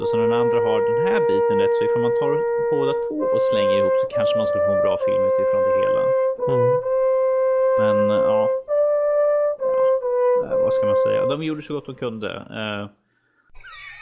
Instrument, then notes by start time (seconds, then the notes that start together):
horn
0.00 A#4
3.18 C5
4.12 D5
5.00 C5
6.38 B4
6.82 C5
8.67 D5
9.59 C5
10.01 B4
10.49 C5